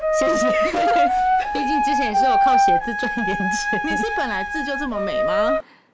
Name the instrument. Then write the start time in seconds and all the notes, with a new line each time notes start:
flute
0.00 D#5
0.73 F5
1.07 F#5
1.42 G#5
2.12 G5
2.79 G#5
4.90 D#5